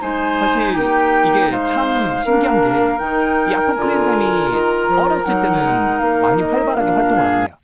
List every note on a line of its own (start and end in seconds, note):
0.00 0.75 G#3
0.00 2.25 D#4
0.00 0.73 C5
0.00 0.76 G#5
0.73 1.49 A#3
0.73 1.48 G4
0.73 1.51 G5
1.49 2.24 G#3
1.49 2.25 C5
1.49 2.98 F5
2.25 2.99 A#3
2.25 2.98 D4
2.25 7.12 A#4
2.98 3.74 D#3
2.98 3.73 D#4
2.98 3.73 G5
3.74 4.50 D3
3.74 5.24 F4
3.74 4.49 G#5
4.50 4.88 D#3
4.50 5.24 A#5
4.88 5.25 F3
5.24 5.63 F#3
5.24 6.74 D#4
5.24 5.98 F#5
5.64 6.00 G#3
5.98 6.74 A#3
5.98 6.35 F5
6.38 6.74 D#5
6.74 7.47 A#2
6.74 7.47 D4
6.74 7.47 F5
7.15 7.47 G#4